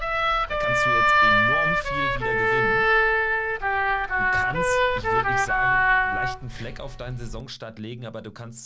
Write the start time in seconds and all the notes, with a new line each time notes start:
0.00 E5
0.49 D5
1.84 C#5
2.20 A4
3.60 G4
4.09 F#4
4.53 B4
5.03 A4
5.23 G4
5.47 F#4